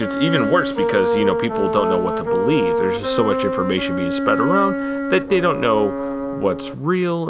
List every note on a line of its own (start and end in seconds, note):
0.00 0.75 C#4
0.75 1.48 A#3
1.48 2.23 A3
2.25 3.00 A#3
3.02 3.75 C4
3.75 5.25 C#4
5.27 6.74 C#3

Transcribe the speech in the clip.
it's even worse because you know people don't know what to believe. There's just so much information being spread around that they don't know what's real